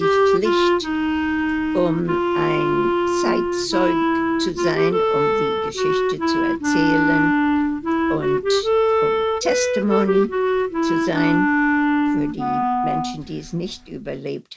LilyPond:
\new Staff \with { instrumentName = "clarinet" } { \time 4/4 \tempo 4 = 146 g'4 f'4 dis'2~ | dis'4 f'2.~ | f'4 e'2 f'8 g'8 | a'2 fis'4 e'4 |
d'2. e'4 | fis'8 g'8 a'2 b'4 | a'8 g'8 fis'4 e'4 d'4~ | d'2 b2 | }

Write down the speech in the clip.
die Pflicht, um ein Zeitzeug zu sein, um die Geschichte zu erzählen und um Testimony zu sein für die Menschen, die es nicht überlebt